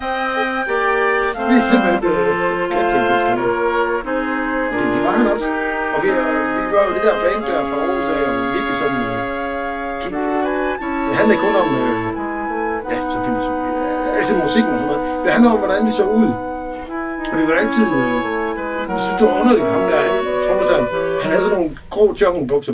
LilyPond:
<<
  \new Staff \with { instrumentName = "flute" } { \time 4/4 \tempo 4 = 89 g''2 f''4 c''4 | f''4 cis''4 c''4 ais'4~ | ais'4 dis''2 f''4~ | f''2. fis''8 gis''8 |
a''2 gis''4 fis''4~ | fis''1~ | fis''4 gis''2. | fis''4 e''4 d''4 cis''4 | }
  \new Staff \with { instrumentName = "oboe" } { \time 4/4 dis''4 d''4 c''4 a'4 | c''4 ais'4 gis'2 | g'4 gis'4 c''4 cis''4~ | cis''2. a'8 b'8 |
cis''2 b'2~ | b'1~ | b'2 cis''4. b'8 | ais'8 b'8 cis''4. b'4 ais'8 | }
  \new Staff \with { instrumentName = "clarinet" } { \time 4/4 c'4 g'4 c'4 f'4~ | f'2 dis'4 f'4 | dis'2 gis'2~ | gis'2. fis'4 |
e'2. dis'4~ | dis'1~ | dis'4 e'2.~ | e'8 d'8 cis'8 fis'4. g'8 fis'8 | }
  \new Staff \with { instrumentName = "bassoon" } { \time 4/4 c'4 ais4 a8 g8 f4 | a4 ais4 c'4 d'4 | dis'4 c'4 gis4 cis'4~ | cis'2. d'4 |
cis'8 b8 a4 gis8 a8 b4~ | b1~ | b4 e'8 dis'8 cis'8 b8 a8 gis8 | fis8 gis8 ais4 b4 e8 fis8 | }
>>